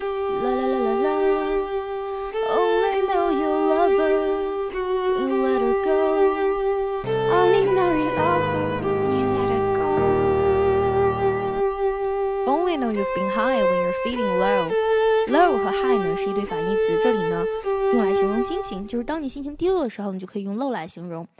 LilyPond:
\new Staff \with { instrumentName = "violin" } { \time 4/4 \tempo 4 = 102 g'1 | a'4 g'2. | fis'4 g'2. | a'4 b'2 g'4~ |
g'1~ | g'2 c''2 | b'4 a'4 g'2 | a'2 g'2 | }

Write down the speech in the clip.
啦啦啦啦啦。Only know you love her when you let her go. Only know you love her when you let her go. Only know you've been high when you're feeling low. Low 和 high 呢是一对反义词，这里呢 用来形容心情，就是当你心情低落的时候，你就可以用 low 来形容。